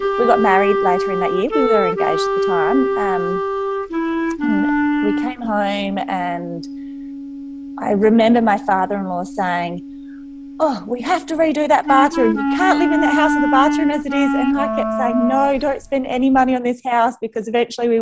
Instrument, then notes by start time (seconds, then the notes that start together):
clarinet
0.00 G4
1.49 A4
1.95 G4
3.89 E4
4.37 D4
5.34 C#4
11.84 D4
12.11 E4
12.34 C#4
12.57 D4
14.07 C#4
14.54 A3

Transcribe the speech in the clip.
we got married later in that year. We were engaged at the time. Um, we came home, and I remember my father-in-law saying, oh, we have to redo that bathroom. You can't live in that house with the bathroom as it is. And I kept saying, no, don't spend any money on this house because eventually we